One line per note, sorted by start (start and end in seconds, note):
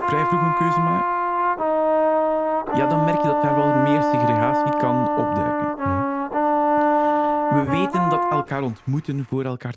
0.00 1.58 F4
1.58 2.65 D#4
2.70 5.77 D4
5.77 6.30 C#4
6.33 7.65 D4
7.65 7.92 C#4
7.92 8.45 F4